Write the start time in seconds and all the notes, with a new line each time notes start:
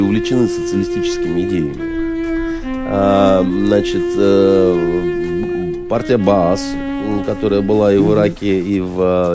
0.00 F4
1.78 E4
2.62 C4
3.50 F4
5.95 D#4
6.17 C#4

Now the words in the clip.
увлечены социалистическими идеями. А, значит, э, партия Баас, которая была и в Ираке, и в